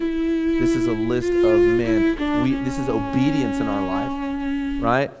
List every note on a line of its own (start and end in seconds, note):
0.00 1.21 E4
1.21 1.83 F4
1.85 2.16 E4
2.18 2.49 D4
2.49 4.95 C#4